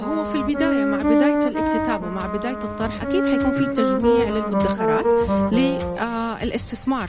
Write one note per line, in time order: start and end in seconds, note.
0.00 0.50 G#3
0.52 1.01 C#4
1.01 1.51 D4
1.53 2.00 D#4
2.00 3.00 G#3
3.00 3.75 C#4
3.75 4.00 C4
4.01 4.26 A#3
4.26 4.51 G#3
4.51 4.76 G3
4.76 5.01 A3
5.02 5.26 A#3
5.26 5.50 G3
5.50 6.00 F3